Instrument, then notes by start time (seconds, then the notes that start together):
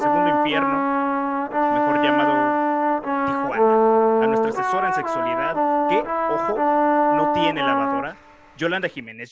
trombone
0.00 D4
0.50 C#4
1.51 D4
3.02 C#4
3.53 A3
4.55 F#4
5.03 E4
5.53 D4
6.05 E4
6.55 D4
7.55 C#4